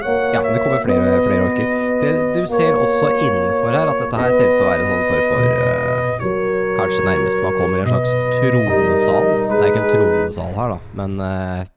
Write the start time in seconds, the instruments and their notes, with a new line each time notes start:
0.00 tuba A#3, trombone F#4, horn C#5, trumpet F#5
0.43 trumpet E5
0.84 tuba B3, horn B4, trumpet D#5
2.49 tuba A#3, trumpet C#5, horn C#5
4.14 tuba B3, horn B4, trumpet D#5
5.36 tuba B2
6.19 tuba F#3, horn A#4, trumpet C#5
7.84 tuba B2, horn B4, trumpet D#5
8.67 tuba G3, trombone D#4, horn A#4
9.48 tuba G#3, horn G#4, trumpet B4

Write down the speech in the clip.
ja, men det kommer flere, flere orker. Det du ser også innenfor her, at dette her ser ut til å være sånn for, for uh, Kanskje nærmest man kommer i en slags tronesal. Det er ikke en tronesal her, da, men uh,